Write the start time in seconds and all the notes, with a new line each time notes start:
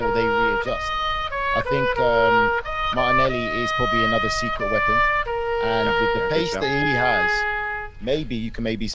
0.00 A#4
0.65 D#5
1.30 C#5
1.65 B4
1.95 A#4
2.64 D#5
2.96 D5
3.28 D#5
4.59 D5
5.25 A#4
6.61 G#4